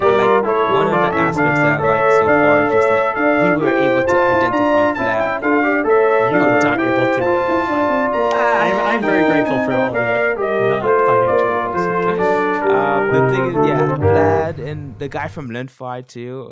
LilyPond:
<<
  \new Staff \with { instrumentName = "trumpet" } { \time 4/4 \tempo 4 = 133 d''4 cis''4 d''8 e''8 f''4 | e''4 f''4 e''4 f''4 | g''4 a''4 ais''4 a''8 g''8 | f''4 e''4 f''4 g''4 |
a''2 ais''2 | g''4 gis''8 g''8 f''4 dis''4 | c''4 d''4 c''4 d''4 | ais'2 a'4 g'4 | }
  \new Staff \with { instrumentName = "horn" } { \time 4/4 ais'4 a'2~ a'8 d''8 | cis''4 d''4 cis''4 d''4 | c''2 d''4 e''4 | a'8 d''8 cis''4 d''4 c''4~ |
c''4 d''2. | ais'4 dis''8 c''8 d''4 ais'4 | c''4. ais'8 a'2 | g'2 fis'4 d'4 | }
  \new Staff \with { instrumentName = "trombone" } { \time 4/4 g'8 f'8 e'4 f'8 cis'8 d'4 | a'1 | g'4 f'2 e'4 | f'8 g'8 a'2 g'4 |
f'1 | dis'2 ais'4 g'4 | f'2. d'4~ | d'4 dis'8 c'8 a8 ais16 c'16 ais4 | }
  \new Staff \with { instrumentName = "tuba" } { \time 4/4 g4 a8 g8 f8 e8 d4 | a4 d'4 a4 d'4 | e'4 f'8 e'8 d'4 cis'4 | d'4 a4 d'4 e'4 |
f'8 e'8 d'8 c'8 ais2 | dis'8 d'8 c'4 ais4 g4 | a4 ais4 f4 fis4 | g4 c4 d4 g,4 | }
>>